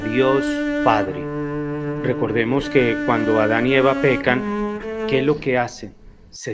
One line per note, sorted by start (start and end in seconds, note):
0.00 1.08 D4
1.08 2.59 D3
2.61 3.68 D4
3.68 4.23 C#4
4.26 4.81 G#3
4.81 5.36 A3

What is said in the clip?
Dios Padre. Recordemos que cuando Adán y Eva pecan, ¿qué es lo que hacen? Se